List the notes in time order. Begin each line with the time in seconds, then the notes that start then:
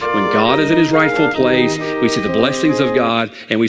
0.00 A#3 F4 A#4 D5
0.21 G#3
0.44 G3 D#4 D#5
0.68 D#3
0.88 A#3 G#4 F5
1.15 D4
1.33 D#3 D#4 G4 D#5
1.78 D#4 G4 A#4
2.25 C4 C5
2.68 G#4